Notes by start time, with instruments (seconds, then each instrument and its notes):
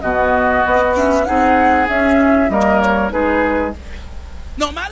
0.00 bassoon B2, clarinet B3, oboe F#4, flute D#5
0.65 bassoon B3
0.92 clarinet C#4, flute E5
1.24 bassoon C4, clarinet D#4, oboe G#4, flute F#5
1.88 bassoon C#4, clarinet C#4, flute E5
2.49 bassoon G3, clarinet A#3, oboe A#4, flute D#5
2.79 flute C#5
3.09 bassoon G#3, clarinet D#4, oboe G#4, flute B4